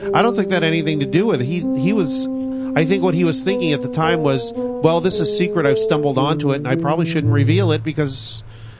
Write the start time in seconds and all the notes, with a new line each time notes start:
0.00 G3
1.61 C4
3.46 B3
4.03 A#3
4.54 B3
5.10 G#3
5.61 A3
6.14 D3
6.67 E3
7.22 A2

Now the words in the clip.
I don't think that had anything to do with it. He he was, I think what he was thinking at the time was, well, this is secret. I've stumbled onto it, and I probably shouldn't reveal it because